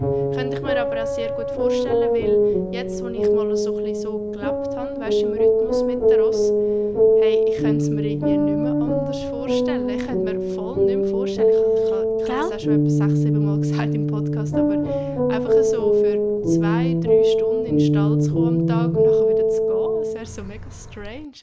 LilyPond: \new Staff \with { instrumentName = "tuba" } { \time 4/4 \tempo 4 = 95 cis4 cis'4. b8 ais8 gis8 | fis4 gis2 cis'4 | gis8 a8 b8 a8 gis4 a4 | d4 d'4 cis'4 b4 |
fis4 g4 a2 | d2. d'8 cis'8 | b8 a8 gis4 e4 a4 | d4 e4 a2 | }